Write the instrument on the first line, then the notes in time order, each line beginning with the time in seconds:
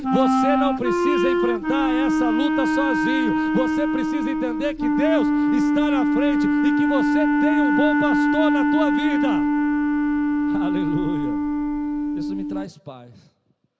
clarinet
0.00 C4
0.81 F4
1.59 D#4
4.75 D4